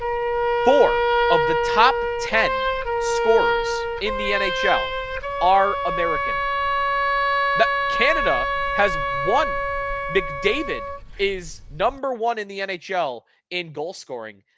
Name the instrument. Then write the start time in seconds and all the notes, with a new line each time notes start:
oboe
0.00 A#4
2.30 C5
2.85 A#4
4.05 C5
5.21 C#5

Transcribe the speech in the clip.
Four of the top 10 scorers in the NHL are American. Canada has won. McDavid is number one in the NHL in goal scoring.